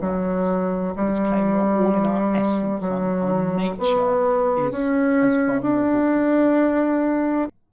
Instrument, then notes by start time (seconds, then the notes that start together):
bassoon
0.00 F#3
0.95 G3
2.80 F#3
3.78 B3
4.71 C#4
5.61 D4